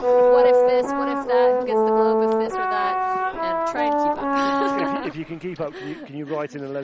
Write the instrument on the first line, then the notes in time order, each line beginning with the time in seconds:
trombone
0.00 B3
0.85 C#4
1.25 B3
1.66 A3
2.50 F#4
3.35 E4
3.75 D4
4.20 C#4